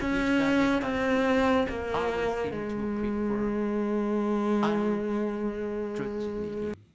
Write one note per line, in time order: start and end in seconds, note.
0.00 0.81 C#4
0.81 1.66 C4
1.69 2.51 A#3
2.51 6.74 G#3